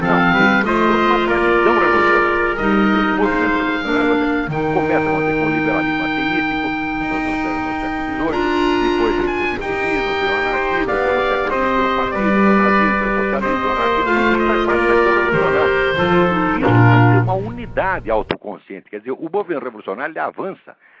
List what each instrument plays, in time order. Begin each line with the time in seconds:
0.00 double bass F3, clarinet C4, trumpet A4, oboe F5
0.32 double bass G3, trumpet B4
0.62 double bass A3, clarinet F4, trumpet C5, oboe D#5
1.26 double bass A#3, trumpet A#4, oboe D5
1.94 double bass G#3
2.56 double bass G3, clarinet D#4, oboe D#5
3.21 double bass G#3, trumpet C5, oboe F5
3.83 double bass A#3, clarinet D4, trumpet A#4
4.48 double bass D#3, clarinet D#4, oboe G5
7.01 double bass D#4
8.30 double bass D4, clarinet F4, oboe A#5
9.26 oboe G#5
9.59 double bass D#4, clarinet G4, oboe G5
10.52 trumpet C5
10.87 double bass B3, trumpet D5, oboe F5
11.49 double bass C4, trumpet C5, oboe D#5
12.11 double bass G3, trumpet B4, oboe D5
13.40 double bass C4, trumpet C5, oboe D#5
13.74 double bass A#3
14.05 double bass A3, clarinet F4, oboe F5
14.39 oboe D#5
14.67 double bass A#3, trumpet A#4, oboe D5
15.32 double bass D#3, clarinet G4, oboe C5
15.97 double bass F3, clarinet F4, trumpet A4
16.30 clarinet D#4
16.60 double bass A#2, clarinet D4, trumpet F4, oboe A#4